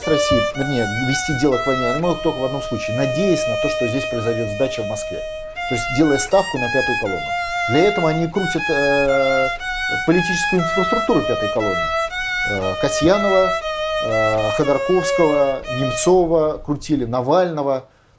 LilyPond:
\new Staff \with { instrumentName = "violin" } { \time 4/4 \tempo 4 = 119 d''4 fis''2 e''4 | dis''1~ | dis''2. f''4 | fis''8 ais''8 gis''4 f''2~ |
f''8 fis''8 gis''4 f''4 fis''4 | gis''4 e''4 dis''4 e''4 | fis''4 dis''4 e''4 dis''4 | e''8 dis''8 cis''2 dis''4 | }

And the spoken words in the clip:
с Россией, вернее, вести дело к войне, они могут только в одном случае, надеясь на то, что здесь произойдет сдача в Москве. То есть делая ставку на пятую колонну. Для этого они крутят э, политическую инфраструктуру пятой колонны. Э, Касьянова, э, Ходорковского, Немцова крутили, Навального.